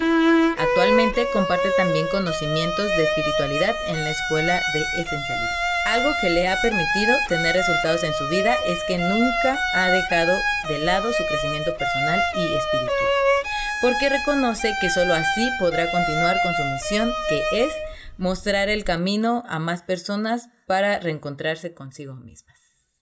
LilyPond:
\new Staff \with { instrumentName = "violin" } { \time 4/4 \tempo 4 = 107 e'4 b'4 cis''2 | dis''2. fis''4~ | fis''4 f''2~ f''8 fis''8 | gis''4 fis''8 f''8 dis''2 |
f''4 fis''4 gis''4 dis''4~ | dis''4 f''4 dis''4 cis''4 | gis''2 g''2 | f''2 dis''2 | }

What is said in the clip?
Actualmente comparte también conocimientos de espiritualidad en la Escuela de Esencialidad. Algo que le ha permitido tener resultados en su vida es que nunca ha dejado de lado su crecimiento personal y espiritual porque reconoce que sólo así podrá continuar con su misión, que es mostrar el camino a más personas para reencontrarse consigo mismas.